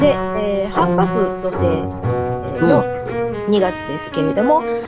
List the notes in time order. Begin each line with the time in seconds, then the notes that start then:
0.00 F#3
0.79 F3
1.03 F#3
1.55 F#2
2.04 B2
2.55 B3
3.09 A#3
3.31 G#3
3.61 D#4
4.12 C#4
4.36 B3
4.59 A#3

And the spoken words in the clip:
で、えー八白土星、えーうんの 2月ですけれども、